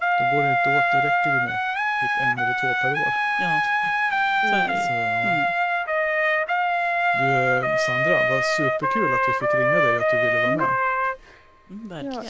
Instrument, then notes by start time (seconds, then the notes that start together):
trumpet
0.00 F5
1.47 F#5
1.75 G#5
2.36 F#5
2.94 G#5
4.11 G5
4.68 F5
5.86 D#5
6.47 F5
7.62 D#5
8.81 C5
9.41 D5
9.99 D#5
10.59 C5